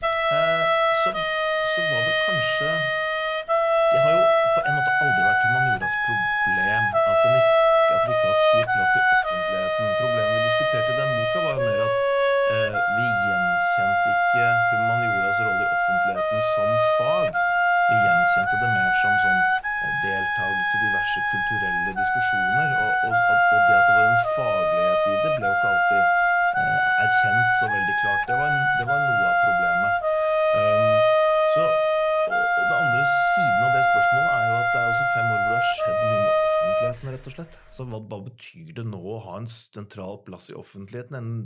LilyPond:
\new Staff \with { instrumentName = "clarinet" } { \time 4/4 \tempo 4 = 52 e''4 dis''2 e''4 | fis''4 gis''4 e''4 dis''8 fis''8 | dis''2 cis''4 f''4~ | f''2 dis''4 f''4 |
fis''4 gis''2 fis''4 | f''4 dis''4 f''4 fis''4 | gis''8 fis''8 f''4 dis''2 | f''2. dis''4 | }